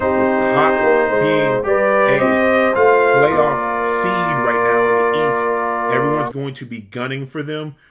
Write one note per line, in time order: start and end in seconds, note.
0.00 0.80 C4
0.00 1.63 D#4
0.00 1.09 G4
0.00 1.64 C5
0.83 1.10 A#3
1.09 1.64 G#3
1.09 1.64 C5
1.63 2.18 G3
1.63 2.73 G4
1.63 2.18 B4
1.63 2.19 D5
2.18 2.74 C4
2.18 3.28 C5
2.18 2.74 D#5
2.74 3.31 A3
2.74 6.32 F4
2.74 3.30 F5
3.29 6.32 A#3
3.29 6.31 A#4
3.29 6.32 D5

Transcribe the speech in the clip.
With the Hawks being a playoff seed right now in the East, everyone's going to be gunning for them